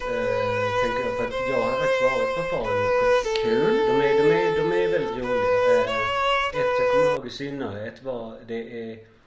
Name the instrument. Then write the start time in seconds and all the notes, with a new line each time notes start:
violin
0.00 B4
1.30 C5
2.64 B4
3.24 A4
5.23 B4
5.87 C#5
6.52 B4